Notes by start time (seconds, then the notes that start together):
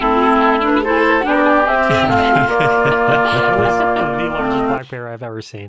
0.00 A3 C4 E4 A4
0.62 D4 B4
0.83 E4 A4 C5
1.22 B3 D4 G4 D5
1.66 C4 E5
2.06 A3 F4 F5
2.47 A#3 D5
3.31 A#2
4.36 A3 C4
4.57 D#5
4.66 F5